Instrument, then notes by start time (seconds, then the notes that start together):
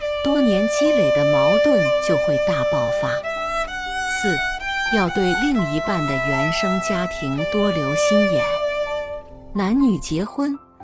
violin
0.00 D5
3.23 E5
3.67 F#5
4.59 G5
5.07 F#5
5.54 E5
7.37 D5